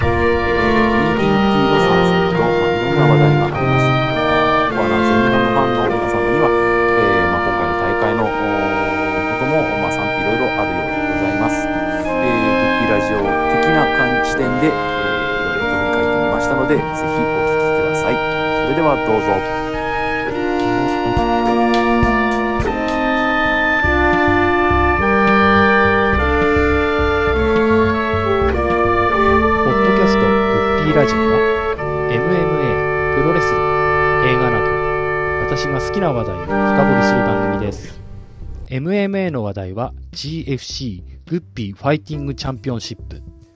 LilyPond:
<<
  \new Staff \with { instrumentName = "oboe" } { \time 4/4 \tempo 4 = 51 d''4 dis''4 f''4 g''4 | f''8 dis''8 d''2 g''4~ | g''2~ g''16 gis''4 g''8.~ | g''16 f''2 g''4.~ g''16~ |
g''8. gis''8 ais''2 a''8.~ | a''4~ a''16 g''4 f''4. e''16~ | e''16 d''4 e''4.~ e''16 d''4~ | d''2. ais'4 | }
  \new Staff \with { instrumentName = "oboe" } { \time 4/4 ais'2. dis''8 d''8 | c''4 ais'2.~ | ais'2~ ais'16 c''4 g'8.~ | g'16 c''4 ais'2~ ais'8.~ |
ais'2~ ais'16 d''4 dis''8.~ | dis''16 d''2. cis''8.~ | cis''16 d''2 cis''8. a'4~ | a'2. g'4 | }
  \new Staff \with { instrumentName = "horn" } { \time 4/4 f'4 g'4 f'4 dis'4 | f'2. dis'4~ | dis'1~ | dis'4~ dis'16 d'4 dis'4.~ dis'16~ |
dis'4~ dis'16 f'2 dis'8.~ | dis'16 f'4 ais'4 a'4.~ a'16 | g'16 f'8 g'16 a'16 ais'4 a'8. fis'4~ | fis'2. d'4 | }
  \new Staff \with { instrumentName = "double bass" } { \time 4/4 ais8 a8 g8 f8 dis8 d8 c8 ais8 | a4 ais2 dis'4~ | dis'4~ dis'16 d'4 c'4 ais8.~ | ais16 gis4 ais4 dis4.~ dis16~ |
dis16 dis'4 d'4 ais4 c'8.~ | c'16 d'4 g4 d'4 a8.~ | a16 ais8 a8 g4 a8. d4~ | d2. g4 | }
>>